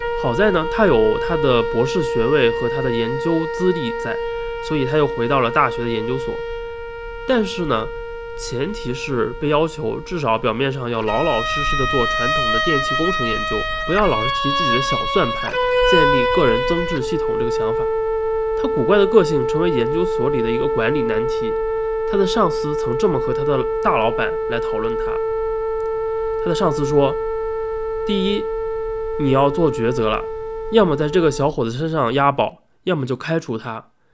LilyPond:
\new Staff \with { instrumentName = "oboe" } { \time 4/4 \tempo 4 = 61 ais'1~ | ais'1~ | ais'2.~ ais'16 dis''8.~ | dis''2~ dis''16 cis''4. b'16~ |
b'4~ b'16 a'2~ a'8.~ | a'1~ | a'1~ | a'1 | }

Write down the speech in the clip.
好在呢，他有他的博士学位和他的研究资历在，所以他又回到了大学的研究所。但是呢，前提是被要求至少表面上要老老实实的做传统的电气工程研究，不要老是提自己的小算盘，建立个人增值系统这个想法。他古怪的个性成为研究所里的一个管理难题。他的上司曾这么和他的大老板来讨论他。他的上司说：“第一，你要做抉择了，要么在这个小伙子身上押宝，要么就开除他。